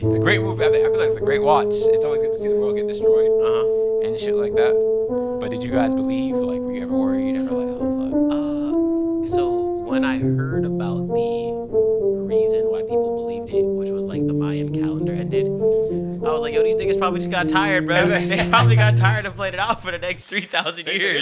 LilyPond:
\new Staff \with { instrumentName = "tuba" } { \time 4/4 \tempo 4 = 100 a,4 a4 gis4 a4 | gis4 a2 gis8 a8~ | a8 b4 c'4 b4 c'8~ | c'8 b8 c'8 d'4 e'4 f'8~ |
f'8 c'8 c8 f4 ais4 a8 | g8 a4 ais4 g4 d8~ | d8 dis8 f8 g8 a8 f8 ais8 a8 | g8 f8 dis4 f4 ais,4 | }